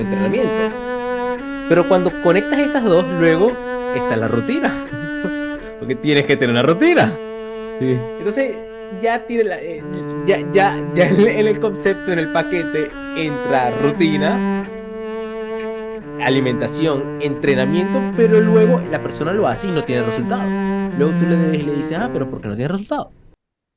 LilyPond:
\new Staff \with { instrumentName = "cello" } { \time 4/4 \tempo 4 = 86 g8 a8 b4 cis'4 d'4 | c'4 b4 cis'4 d'4 | a1~ | a2 d2~ |
d4 d'4. cis'8 b8 a8 | g4 a2 d4~ | d4 g4 f4 ais,4 | ais8 a8 g4 f4 dis8 c8 | }